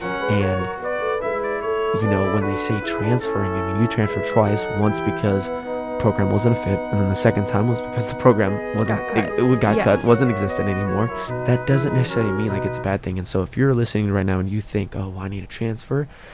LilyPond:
<<
  \new Staff \with { instrumentName = "trumpet" } { \time 4/4 \tempo 4 = 149 fis''4 cis''4 d''4 e''8 d''8 | cis''4 d''4 b'2 | a'2 e''4 fis''4 | g''4 fis''2.~ |
fis''1~ | fis''4 dis''2. | gis''4 fis''8 e''8 dis''4 cis''4 | b'2 ais'4 b'4 | }
  \new Staff \with { instrumentName = "horn" } { \time 4/4 ais'8 b'8 cis''8 ais'8 b'2 | a'2. gis'4 | e'2 b'4 a'4 | g'4 b'2.~ |
b'1~ | b'1~ | b'8 ais'8 cis''4. b'4 ais'8 | fis'4 gis'4 fis'2 | }
  \new Staff \with { instrumentName = "trombone" } { \time 4/4 cis'4 fis'2 e'4~ | e'4 d'8 e'8 fis'4 e'8 d'8 | cis'2 e'4 dis'4 | e'2 dis'2~ |
dis'1~ | dis'4 gis'4 fis'4 gis'4 | cis'4 fis'2~ fis'8 e'8 | dis'4 e'8 dis'8 cis'4 dis'4 | }
  \new Staff \with { instrumentName = "tuba" } { \time 4/4 fis8 gis8 ais8 fis8 b8 a8 gis4 | a4 b8 cis'8 d'4 e'4 | a2 gis4 fis4 | e4 b2.~ |
b1~ | b2~ b8 ais8 gis8 fis8 | f4 ais4 b4 fis4 | b,4 e4 fis4 b,4 | }
>>